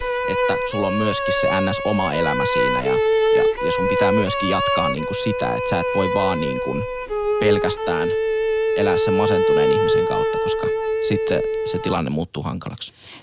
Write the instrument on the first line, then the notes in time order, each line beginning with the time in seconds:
violin
0.00 B4
0.70 C#5
2.11 B4
2.83 A4
3.56 B4
4.25 C#5
4.96 B4
7.07 G#4
7.76 A4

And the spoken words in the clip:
että sulla on myöskin se ns. oma elämä siinä ja, ja, ja sun pitää myöskin jatkaa niin kuin sitä, että sä et voi vaan niin kuin pelkästään elää sen masentuneen ihmisen kautta, koska sitten se tilanne muuttuu hankalaksi.